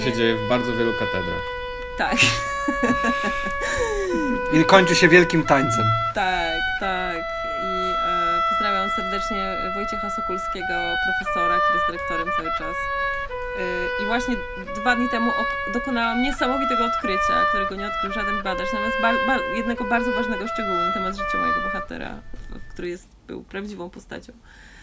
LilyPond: \new Staff \with { instrumentName = "oboe" } { \time 4/4 \tempo 4 = 88 b'2. cis''4~ | cis''2 b'2 | e''4 fis''4 e''2~ | e''2.~ e''8 fis''8~ |
fis''8 d''4 cis''8 d''16 e''16 cis''4 b'8~ | b'4. cis''2 fis''8 | e''4 d''4 e''8 d''8 c''4~ | c''4 b'4 e''4 d''4 | }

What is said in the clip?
się dzieje w bardzo wielu katedrach. Tak. I kończy się wielkim tańcem. Tak, tak. I e, pozdrawiam serdecznie Wojciecha Sokulskiego, profesora, który jest dyrektorem cały czas. E, I właśnie dwa dni temu dokonałam niesamowitego odkrycia, którego nie odkrył żaden badacz, natomiast jednego bardzo ważnego szczegółu na temat życia mojego bohatera, który jest, był prawdziwą postacią.